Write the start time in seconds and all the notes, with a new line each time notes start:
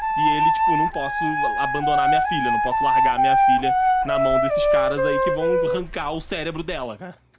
0.00 A5
0.92 G#5
1.80 F#5
2.24 G#5
2.70 A5
3.15 G5
3.60 F#5
4.06 E5
4.49 D5
4.96 C5
5.38 B4